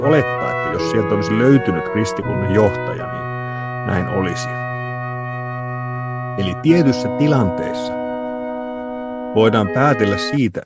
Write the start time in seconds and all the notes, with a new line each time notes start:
0.00 B2 F#4 B4 D#5
0.37 E5
0.75 E3 G#4 C#5
1.48 F#3 F#4 A#4
1.86 E4
2.21 B2 D#4 F#4 B4
2.96 F#4 B4 D#5
6.67 B3 D#4 F#5
9.62 G#4 D#5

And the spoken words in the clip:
olettaa, että jos sieltä olisi löytynyt kristikunnan johtaja, niin näin olisi. Eli tietyissä tilanteissa voidaan päätellä siitä,